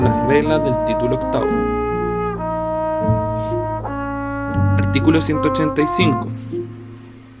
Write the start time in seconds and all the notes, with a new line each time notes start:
0.00 D4
0.43 D#4
1.39 G#4
2.38 D#4
3.87 C#4
5.30 C4
5.77 F4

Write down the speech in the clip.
las reglas del título octavo. Artículo 185.